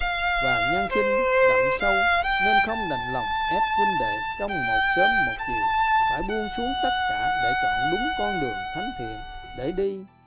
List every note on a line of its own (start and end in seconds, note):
0.00 0.89 F5
0.89 1.79 C5
1.79 2.23 F5
2.23 2.68 G5
2.68 4.47 A5
4.48 5.37 G5
5.39 6.28 A5
6.28 9.83 F#5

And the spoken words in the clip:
và nhân sinh đậm sâu, nên không đành lòng ép huynh đệ trong một sớm một chiều, phải buông xuống tất cả để chọn đúng con đường thánh thiện để đi